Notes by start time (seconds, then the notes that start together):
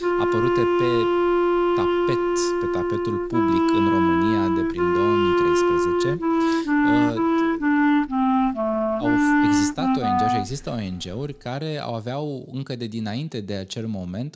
0.00 F4
3.30 E4
4.75 F4
6.18 E4
6.63 D4
7.13 E4
7.58 D4
8.07 C4
8.53 A3
9.01 D4
9.77 C4
9.97 B3